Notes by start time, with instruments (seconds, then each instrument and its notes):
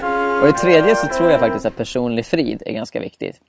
0.00 cello C#4, trombone F4, horn G#4, clarinet F5
0.53 cello A#3, horn D5, clarinet G5
1.09 cello C4, trombone E4, horn C5
1.35 horn A#4